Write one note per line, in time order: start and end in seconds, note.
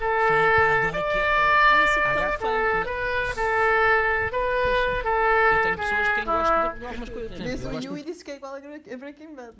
0.00 0.92 A4
0.92 2.38 D5
2.40 2.85 A4
2.85 3.34 B4
3.36 4.32 A4
4.32 5.04 B4
5.04 5.76 A4
5.77 6.25 G#4
6.25 6.74 E4